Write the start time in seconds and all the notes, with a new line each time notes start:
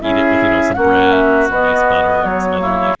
0.00 C#4 E4 G#4 E5
0.74 A#3 C#4 F#4 F#5
1.10 E5
1.49 B3 D#5
2.24 F#3 C#5
2.57 A#3 E4